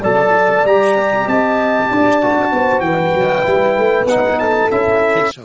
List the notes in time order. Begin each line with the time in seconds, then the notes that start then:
0.00 F#3 A4 D5 A5
0.64 G3 G4 A#5
1.25 C4 D#5 A5
1.89 D4 D5
2.21 F#4
2.51 B3 C5
2.80 E3 B4 G5
3.14 F#3
3.42 G3 E4
3.77 A3
4.05 B3 D#4 F#5
4.39 A4 A5
4.70 C#4 E4 E5